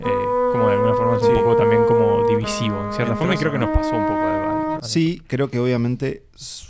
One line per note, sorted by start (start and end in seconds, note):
0.03 1.20 B3
1.20 2.40 A#3
2.42 3.60 G#3
3.60 4.80 D#4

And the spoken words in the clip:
Eh, como de alguna forma es un poco también como divisivo, en cierta forma, y creo que nos pasó un poco a, Sí, creo que obviamente